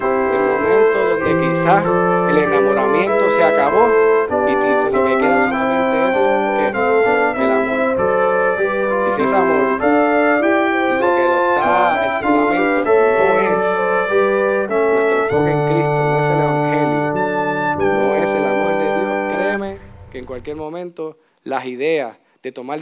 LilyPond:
<<
  \new Staff \with { instrumentName = "trumpet" } { \time 4/4 \tempo 4 = 98 c''2. d''4~ | d''4 e''4 c''4 d''4 | e''8 f''8 g''2 f''4 | e''4 d''2 c''4 |
f''4 g''4 a''4 g''4 | f''4 e''4 d''2 | e''4 fis''2. | a''4 g''2. | }
  \new Staff \with { instrumentName = "horn" } { \time 4/4 g'4 a'8 b'8 c''2 | b'8 a'8 b'4 a'4 g'4~ | g'4 c''4. b'8 a'4 | g'8 c''4. b'4 g'4 |
d''4. c''4. d''8 e''8 | a'8 b'8 cis''4 d''8 c''8 b'4 | a'1~ | a'4 b'2. | }
  \new Staff \with { instrumentName = "trombone" } { \time 4/4 e'2 g'4 a'4 | g'8 f'8 e'2 d'4 | c'8 d'8 e'4 d'4 c'8 d'8 | e'4 a'4 g'8 f'8 e'4 |
a'4 g'4 f'4. e'8 | f'8 g'8 a'2 g'4 | cis'4 d'2.~ | d'1 | }
  \new Staff \with { instrumentName = "tuba" } { \time 4/4 c'8 b8 a4 e4 f4 | g4 gis4 a4 b4 | c'2 g4 a8 b8 | c'4 fis4 g4 c'4 |
d'4 e'4 f'4 b8 cis'8 | d'4 a8 g8 fis4 g4 | a4 d2. | fis4 g2. | }
>>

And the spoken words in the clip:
en momentos donde quizás el enamoramiento se acabó y lo que queda solamente es, ¿qué? El amor. Y si ese amor, lo que lo está, el fundamento no es nuestro enfoque en Cristo, no es el Evangelio, no es el amor de Dios, créeme que en cualquier momento las ideas de tomar